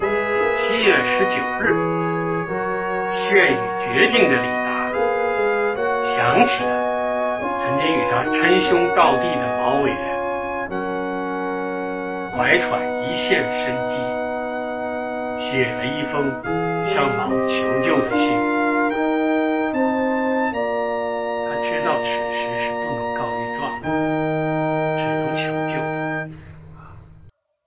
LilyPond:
<<
  \new Staff \with { instrumentName = "trumpet" } { \time 4/4 \tempo 4 = 73 e''4 dis''4 cis''2~ | cis''4 dis''4 f''4 fis''4 | gis''2 fis''4 gis''4~ | gis''4 fis''2.~ |
fis''1 | f''4 dis''4 f''4 g''4 | a''4 ais''2.~ | ais''4 g''2. | }
  \new Staff \with { instrumentName = "horn" } { \time 4/4 b'2. ais'4~ | ais'4 b'2 cis''4 | dis''4 cis''8 b'8 ais'4 dis''4 | cis''4 ais'2 b'4~ |
b'1~ | b'4 c''4 ais'2 | c''4 d''2.~ | d''4 ais'2. | }
  \new Staff \with { instrumentName = "trombone" } { \time 4/4 gis'4 fis'4 gis'4 fis'4~ | fis'2 gis'4 fis'4~ | fis'4 f'4 fis'2 | f'4 cis'2 dis'4~ |
dis'1 | gis'4 g'4 f'4 dis'4~ | dis'4 f'2.~ | f'4 dis'2. | }
  \new Staff \with { instrumentName = "tuba" } { \time 4/4 gis8 ais8 b4 e4 fis4~ | fis4 b4 ais8 gis8 ais4 | b4 cis'4 dis'8 cis'8 b4 | cis'4 fis2 b4~ |
b1 | e8 g8 c'4 d'4 dis'4 | c'4 ais2.~ | ais4 dis2. | }
>>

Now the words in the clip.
七月十九日，陷于绝境的李达想起了曾经与他称兄道弟的毛伟人，怀揣一线生机，写了一封。向毛求救的信，他知道此时是不能告御状的，只能求救的。啊，